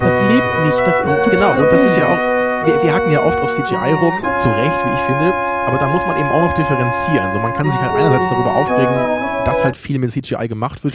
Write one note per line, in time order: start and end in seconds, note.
0.00 0.51 B2
0.00 4.20 F#4
0.00 1.04 B4
0.00 0.77 D#5
0.51 1.04 B3
0.77 1.03 E5
1.04 1.57 A#3
1.04 1.57 C#5
1.04 1.58 F#5
1.58 2.62 B3
1.58 2.62 B4
1.58 2.64 D#5
2.62 3.67 A#3
2.62 8.67 C#5
2.62 3.69 F#5
3.67 4.20 F#3
3.67 4.22 A#5
4.22 7.62 C#4
4.22 7.64 F4
4.22 7.63 G#5
7.62 7.89 F#3
7.62 8.95 F#4
7.62 8.67 A#5
7.90 8.16 G#3
8.17 8.67 F#3
8.67 9.20 B3
8.67 9.20 D#5
8.67 9.72 G#5
8.95 9.06 E4
9.06 9.19 D#4
9.19 9.73 C#4
9.19 9.72 E4
9.19 9.47 C#5
9.48 9.73 B4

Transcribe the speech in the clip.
Das lebt nicht. Das ist Und total genau, und das ist ja auch, wir, wir hacken ja oft auf CGI rum, zu Recht, wie ich finde, aber da muss man eben auch noch differenzieren. So, man kann sich halt einerseits darüber aufregen, dass halt viel mit CGI gemacht wird,